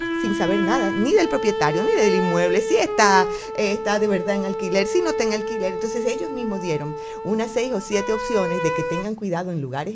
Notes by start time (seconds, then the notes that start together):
0.00 E4
1.15 A4
2.85 G#4
3.40 A4
7.91 B4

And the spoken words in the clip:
sin saber nada, ni del propietario, ni del inmueble, si está, eh, está de verdad en alquiler, si no está en alquiler. Entonces ellos mismos dieron unas seis o siete opciones de que tengan cuidado en lugares